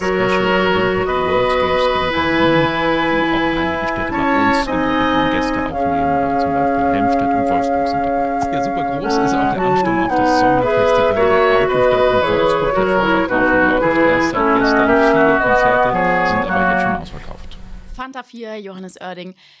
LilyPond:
<<
  \new Staff \with { instrumentName = "flute" } { \time 4/4 \tempo 4 = 113 cis''2 dis''2 | gis''2.~ gis''8. a''16~ | a''8. gis''2 f''4~ f''16~ | f''1~ |
f''4 fis''4 a''8 gis''8 fis''4 | e''2 dis''4 cis''4~ | cis''4 b'2 cis''8 dis''8 | e''4 dis''4 cis''2 | }
  \new Staff \with { instrumentName = "oboe" } { \time 4/4 ais'2 b'2~ | b'2.~ b'8. cis''16~ | cis''8. dis''2 cis''4~ cis''16~ | cis''1~ |
cis''1 | b'4 cis''4 b'2 | ais'4 fis'4 gis'4 e'8 fis'8 | g'8 fis'4. gis'4 fis'4 | }
  \new Staff \with { instrumentName = "clarinet" } { \time 4/4 fis'1 | e'1~ | e'8. dis'2 gis'4~ gis'16~ | gis'1~ |
gis'4 cis'4 fis'8 e'8 dis'4 | gis'4 fis'2 gis'4 | fis'8 e'8 dis'4 e'4 cis'4~ | cis'4 b2 ais4 | }
  \new Staff \with { instrumentName = "bassoon" } { \time 4/4 fis2 b2 | e2~ e8. e'4 cis'16~ | cis'8. c'2 cis'4~ cis'16~ | cis'1~ |
cis'4 a8 gis8 fis4 b4~ | b4 ais4 b4 e4 | fis4 b,4 e4 a4 | ais4 b4 f4 fis4 | }
>>